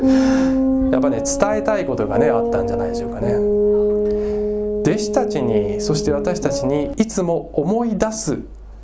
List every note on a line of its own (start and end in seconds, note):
0.00 1.06 C4
1.06 2.12 C#4
2.12 3.19 A#3
3.20 6.41 G#3
6.41 6.94 C#4